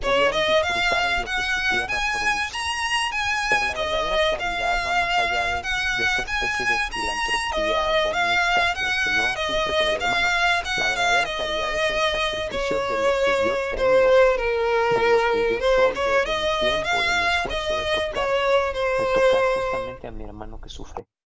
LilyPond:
\new Staff \with { instrumentName = "violin" } { \time 4/4 \tempo 4 = 96 cis''8 dis''8 f''4 fis''4 gis''4 | ais''4 gis''4 dis''4 f''4~ | f''4 fis''4 gis''4 ais''4 | dis''4 f''4 fis''4 dis''4 |
f''4 fis''8 f''8 dis''2 | cis''2 c''4 ais'4~ | ais'4 c''8 cis''8 dis''4 f''4 | dis''4 cis''4 c''2 | }